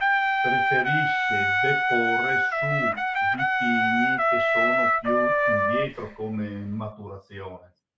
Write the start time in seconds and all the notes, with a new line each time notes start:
0.00 G5
0.84 F#5
2.51 E5
2.96 F#5
3.15 G5
3.38 F#5
4.18 E5
5.04 D5